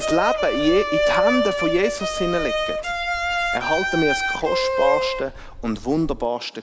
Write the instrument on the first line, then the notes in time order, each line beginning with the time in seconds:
violin
0.00 D#5
0.37 D5
1.99 D#5
2.83 F5
3.60 G5
4.44 C5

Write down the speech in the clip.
Leben in die Hände von Jesus hineinlegen, erhalten wir das kostbarste und wunderbarste